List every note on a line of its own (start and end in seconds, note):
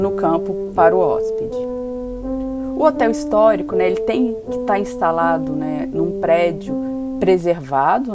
0.00 0.72 G3
0.76 1.50 A3
1.50 2.22 B3
2.22 2.94 C4
2.94 3.68 D4
3.70 4.44 A3
4.46 5.20 B3
5.20 5.93 C4
5.93 6.66 G3
6.66 7.40 C4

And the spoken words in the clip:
no campo para o hóspede. O hotel histórico, né, ele tem que estar tá instalado né, num prédio preservado